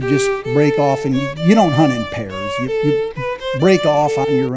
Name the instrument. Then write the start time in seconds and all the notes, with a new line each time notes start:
violin
0.01 G4
0.44 A4
1.13 C#5
1.36 D5
2.29 C#5
2.66 A4
3.16 B4
3.40 C5
3.59 D5
4.05 A4